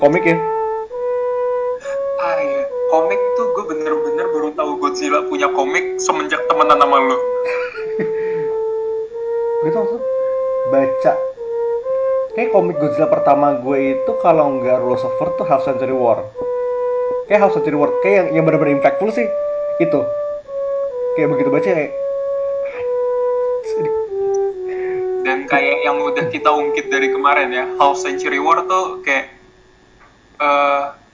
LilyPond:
\new Staff \with { instrumentName = "horn" } { \time 4/4 \tempo 4 = 66 a'4 b'4 cis''4 b'4 | ais'4 fis'2 b'4~ | b'8 a'4. ais'4 c''4~ | c''8 ais'8 c''8 a'8 d''4 c''4~ |
c''2 b'4 a'8 b'8 | cis''4 d''4. cis''8 b'4 | cis''4 b'4 a'8 g'8 fis'4 | b'4 a'8 g'8 fis'2 | }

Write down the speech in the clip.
komik ya? Ah iya. Komik tuh gue bener-bener baru tahu Godzilla punya komik semenjak temenan sama lu. Gue tuh waktu baca. Kayak komik Godzilla pertama gue itu kalau nggak Rules of War tuh Half Century War. Kayak Half Century War kayak yang, yang benar-benar impactful sih. Itu. Kayak begitu baca kayak "Anjir, dan kayak yang udah kita ungkit dari kemarin ya Half Century War tuh kayak eh